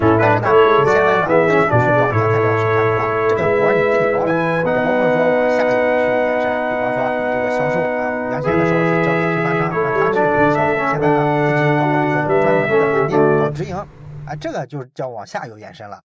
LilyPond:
<<
  \new Staff \with { instrumentName = "trumpet" } { \time 4/4 \tempo 4 = 142 a'8 b'8 cis''4 d''4 e''4 | d''4 cis''2. | e''2 gis''4 fis''4~ | fis''1~ |
fis''1 | e''2. cis''4 | d''4 e''4 fis''2~ | fis''4 e''2 d''4 | }
  \new Staff \with { instrumentName = "horn" } { \time 4/4 e'4 a'2 gis'4 | fis'8 gis'8 a'2. | b'1~ | b'1~ |
b'1~ | b'2. a'4~ | a'1 | fis'4 b'4 a'8 g'8 fis'4 | }
  \new Staff \with { instrumentName = "trombone" } { \time 4/4 cis'8 d'8 e'4 fis'4 b8 cis'8 | d'4 e'2.~ | e'2. dis'4~ | dis'1~ |
dis'1 | gis'2. e'4 | d'4. cis'8 d'2~ | d'2 cis'4 a4 | }
  \new Staff \with { instrumentName = "tuba" } { \time 4/4 a,4 a8 gis8 fis4 e4 | b,4 a,2 a4 | gis2 e4 b4~ | b1~ |
b1 | e2. a8 g8 | fis8 d8 a4 d2~ | d4 g4 a4 d4 | }
>>